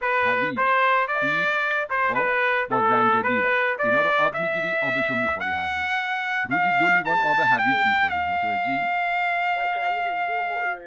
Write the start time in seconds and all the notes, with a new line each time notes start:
0.01 B4
0.56 C5
1.07 D5
1.90 C5
2.14 B4
2.70 A4
3.23 B4
3.78 D5
4.33 E5
5.40 F#5
6.50 F5
7.04 A5
7.58 G5
8.09 F5